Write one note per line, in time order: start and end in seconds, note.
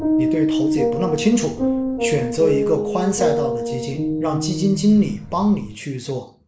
0.00 0.76 D#4
0.76 1.55 A#3
1.58 1.98 C4
1.98 2.37 A#3
2.37 3.16 G#3
3.17 3.94 A#3
3.94 4.73 D#3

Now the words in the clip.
你对投资也不那么清楚，选择一个宽赛道的基金，让基金经理帮你去做。